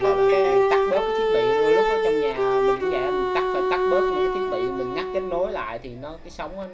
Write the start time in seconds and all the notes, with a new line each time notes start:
0.00 G4
0.94 A4
2.36 G4
2.80 F#4